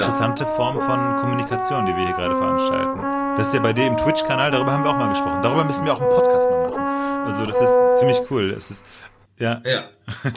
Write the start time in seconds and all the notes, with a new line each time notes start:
0.00 C#4
0.37 D#4
0.77 C#4
1.50 F#4
2.22 C4
3.01 C#4
3.75 D#4
4.47 C#4
5.97 B3
6.74 C#4
7.50 B3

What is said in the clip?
interessante Form von Kommunikation, die wir hier gerade veranstalten. Das ist ja bei dir im Twitch-Kanal, darüber haben wir auch mal gesprochen. Darüber müssen wir auch einen Podcast mal machen. Also das ist ziemlich cool. Es ist, ja, Ja.